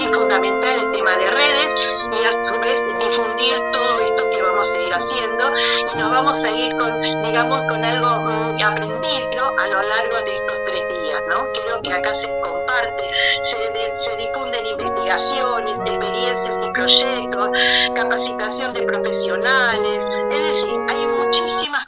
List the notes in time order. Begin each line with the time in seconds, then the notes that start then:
0.00 A3 C4 C5 F5
1.02 F4 D#5
1.98 A#3 A#4 D5
3.48 D#5
3.94 A3 C5 F5
4.93 A#3 A#4 D5
5.91 D#3 D#4 G5
8.86 G#3 C5 D#5
9.86 G#4
11.82 C#4 C#5 F5
14.78 A#3 F#4 C#5
15.74 F#3 A#4 E5
16.74 B3 B4 D#5
18.72 G3 A#4 C#5
19.70 G#3 G#4 B4
20.66 A#3 A#4 C#5
21.16 F#4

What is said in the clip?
fundamental el tema de redes y a su vez difundir todo esto que vamos a ir haciendo y nos vamos a ir con, digamos, con algo mm, aprendido a lo largo de estos tres días, ¿no? Creo que acá se comparte, se, de- se difunden investigaciones, experiencias y proyectos, capacitación de profesionales, es decir, hay muchísimas